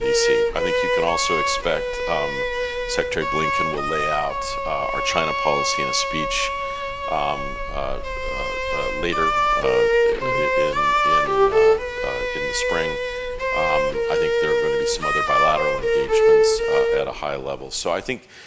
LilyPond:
\new Staff \with { instrumentName = "viola" } { \time 4/4 \tempo 4 = 112 ais'4 b'4 cis''4 b'4~ | b'2 cis''4 dis''4 | cis''1~ | cis''2. c''4~ |
c''4 d''4 ais'4 c''4 | d''4 g'8 a'8 b'2~ | b'4 c''4 ais'2 | dis''8 d''8 c''8 ais'8 a'4 ais'4 | }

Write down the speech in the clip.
D.C. I think you can also expect um, Secretary Blinken will lay out uh, our China policy in a speech um, uh, uh, uh later mm-hmm. in, in, uh, in the spring. Um, I think there are going to be some other bilateral engagements uh, at a high level. So I think,